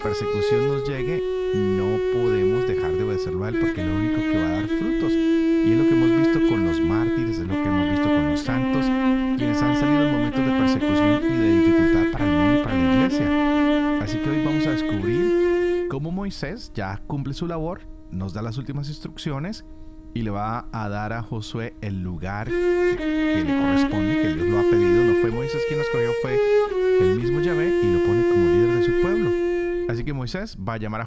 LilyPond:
\new Staff \with { instrumentName = "viola" } { \time 4/4 \tempo 4 = 64 gis'4 fis'2~ fis'8. e'16 | dis'4 e'2. | d'4 c'4 d'4 c'8 d'8 | e'4 d'8 c'8 d'4 dis'4 |
f'4 dis'2.~ | dis'1 | f'8 dis'8 cis'8 dis'8 f'4 ais'4 | gis'8 fis'8 f'2. | }